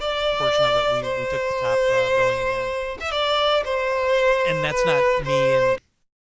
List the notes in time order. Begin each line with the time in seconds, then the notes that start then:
0.00 D5
1.02 C5
3.00 E5
3.11 D5
3.64 C5
4.70 B4
5.25 C5